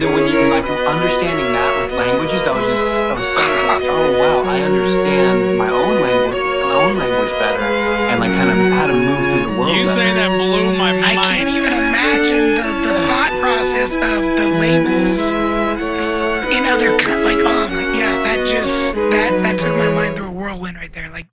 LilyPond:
<<
  \new Staff \with { instrumentName = "violin" } { \time 4/4 \tempo 4 = 95 cis''4 dis''4 e''4 dis''4 | e''4 fis''8 e''8 dis''4 cis''4~ | cis''4 dis''4 cis''4 dis''4 | f''4 fis''4 gis''4 ais''4~ |
ais''4 a''4 gis''4 fis''8 gis''8 | a''2 gis''2 | e''4 fis''2 e''4 | fis''8 e''8 dis''8 cis''8 b'4 cis''4 | }
  \new Staff \with { instrumentName = "violin" } { \time 4/4 gis'8 ais'8 b'4 cis''4 b'4~ | b'4 cis''4 b'4 ais'4~ | ais'4 b'4 cis''4 b'4~ | b'4 ais'8. b'16 cis''2~ |
cis''2. a'4 | cis''4 b'2.~ | b'4 cis''4 b'8 a'8 gis'4 | fis'2 gis'8 b'4. | }
  \new Staff \with { instrumentName = "viola" } { \time 4/4 e'4 fis'2. | gis'4 fis'2.~ | fis'1 | gis'4 cis'8 fis'4 f'8 fis'4~ |
fis'2 e'4 d'4 | e'4 fis'4 e'2~ | e'2 dis'4 e'4 | cis'4 b8 cis'8 dis'4 gis'4 | }
  \new Staff \with { instrumentName = "cello" } { \time 4/4 cis'4 b4 ais4 b8 ais8 | gis4 ais4 b4 fis4~ | fis4 b4 ais4 b8 ais8 | gis4 fis4 cis4 fis4~ |
fis2 cis'4 d'4 | cis'4 b4 e'4 e8 fis8 | gis4 a4 b4 cis'4 | ais4 b8 ais8 gis8 fis8 e4 | }
>>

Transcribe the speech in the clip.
then when you and like understanding that with languages, I was just I was suddenly like, oh wow, I understand my own language, my own language better, and like kind of how to move through the world. You better. saying that blew my mind. I can't even imagine the the thought process of the labels in other like oh my yeah that just that that took my mind through a whirlwind right there like